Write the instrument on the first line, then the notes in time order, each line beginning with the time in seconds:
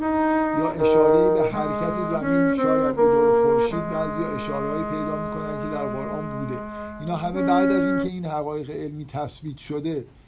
bassoon
0.00 D#4
0.77 D#3
1.51 G#3
2.20 C#4
2.56 C4
2.96 A#3
3.70 G#3
7.32 C#4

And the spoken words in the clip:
یا اشاره‌ای به حرکت زمین شاید به دور خورشید بعضی یا اشارهایی پیدا می‌کنن که در قرآن بوده. اینا همه بعد از اینکه این حقایق علمی تثبیت شده